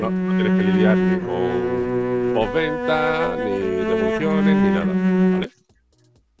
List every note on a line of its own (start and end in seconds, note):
0.00 1.20 F#3
1.21 2.41 B2
2.43 3.61 B3
3.61 4.21 A3
4.21 4.81 G3
4.83 5.43 F#3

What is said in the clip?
no, tienes que lidiar ni con postventa, ni devoluciones, ni nada. ¿Vale?